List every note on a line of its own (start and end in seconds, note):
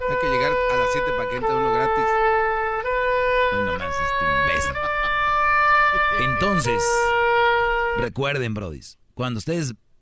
0.00 1.41 B4
1.41 2.84 A4
2.84 3.79 B4
3.79 4.73 C#5
4.73 6.64 D5
6.64 8.07 A#4